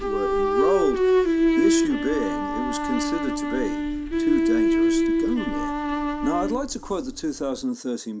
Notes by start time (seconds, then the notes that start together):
0.00 G4
0.94 F#4
1.25 E4
1.91 D4
4.11 E4
5.35 D4